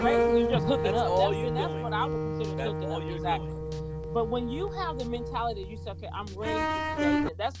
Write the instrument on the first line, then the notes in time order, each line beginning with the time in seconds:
double bass
0.00 A#3
0.54 D#3
6.44 D#4
6.97 D4